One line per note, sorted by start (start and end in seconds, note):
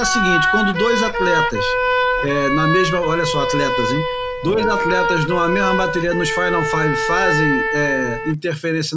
0.00 0.74 F#4
0.74 1.12 B4
1.13 1.51 A#4
1.54 2.28 B4
2.28 3.01 C#5
3.01 4.53 B4
4.58 5.28 A#4
5.28 6.04 B4
6.09 8.34 A4